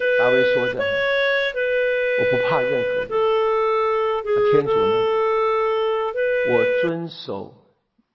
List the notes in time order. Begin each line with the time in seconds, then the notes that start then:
0.00 B4
0.77 C#5
1.53 B4
3.09 A4
4.23 G#4
4.64 A4
6.14 B4